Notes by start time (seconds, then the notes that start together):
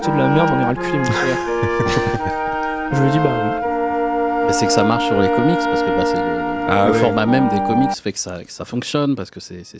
0.00 G3 E4 A#4 G5
0.73 F3 F4 G#4 G#5
1.44 A#3 D5
1.83 G5
2.17 D#4 A#4
2.89 A3 C5 F5
3.61 A#3 D4 A#4
7.25 G3 G5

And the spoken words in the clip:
c'est de la merde, j'en ai ras le cul des multivers. je lui ai dit bah oui. Mais c'est que ça marche sur les comics parce que bah, c'est le, le- Ah le format même des comics fait que ça, que ça fonctionne parce que c'est c'est-